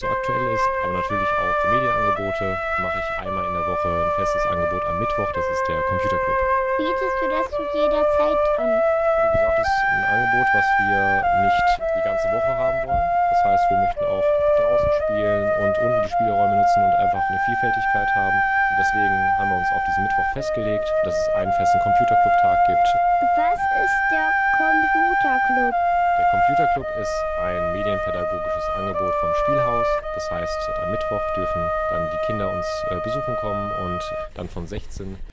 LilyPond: \new Staff \with { instrumentName = "flute" } { \time 4/4 \tempo 4 = 56 c''4 d''4 e''4 d''4~ | d''4 c''2 d''4 | e''4 g''4. f''8 e''4 | f''4 d''4 dis''4 f''4 |
g''2. dis''4 | f''2 g''2 | f''4 dis''2 d''4 | dis''1 | }